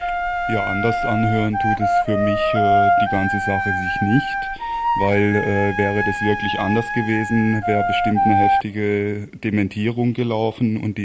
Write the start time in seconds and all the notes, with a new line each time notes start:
0.00 F5
1.52 G5
1.78 F5
2.05 D#5
2.54 F5
3.05 G5
4.59 A#5
5.08 G#5
7.61 F5
8.14 G5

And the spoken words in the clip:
Ja, anders anhören tut es für mich äh, die ganze Sache sich nicht, weil äh, wäre das wirklich anders gewesen, wäre bestimmt eine heftige Dementierung gelaufen und die